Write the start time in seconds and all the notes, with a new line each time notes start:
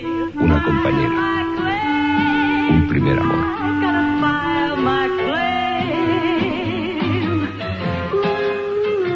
0.00 E4
0.33 D4
0.60 E4
1.82 D4
2.97 E4
3.57 D4
4.40 E4
4.71 F#4
5.33 B3
5.88 E4